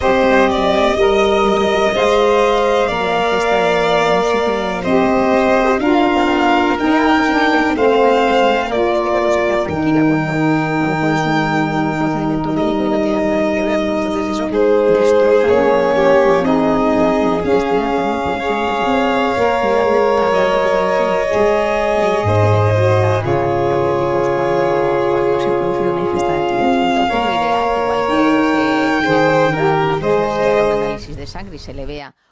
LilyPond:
<<
  \new Staff \with { instrumentName = "violin" } { \time 4/4 \tempo 4 = 62 dis''2 f''2~ | f''4 dis''4 f''4 g''4 | f''4 d''4 g''2~ | g''4 dis''2 c''4 |
cis''4 dis''4 f''2~ | f''4 dis''2. | cis''2. f''4~ | f''4 g''2 dis''4 | }
  \new Staff \with { instrumentName = "violin" } { \time 4/4 c''8 d''8 dis''2 d''4~ | d''4 c''4 ais'2 | c''4 ais'2.~ | ais'2. gis'4~ |
gis'8 g'8 gis'2 cis''4~ | cis''2. c''4 | gis'1 | cis''2 c''8 ais'8 c''4 | }
  \new Staff \with { instrumentName = "saxophone" } { \time 4/4 g'4 ais'4 c''4 ais'4~ | ais'4 g'4 f'4 dis'8 d'8 | c'4 f'4 dis'2~ | dis'1 |
cis'4 dis'4 cis'4 gis'4 | ais'2 gis'4. fis'8 | f'1 | ais'2 gis'8 g'8 gis'4 | }
  \new Staff \with { instrumentName = "tuba" } { \time 4/4 c'4 g4 gis4 ais4~ | ais4 c'4 d'4 dis'4 | a4 ais4 dis2~ | dis4 g2 gis4 |
ais4 c'4 cis'4. c'8 | ais8 gis8 fis4 gis4 gis,4 | cis2. cis'8 c'8 | ais4 dis'4 dis4 gis4 | }
>>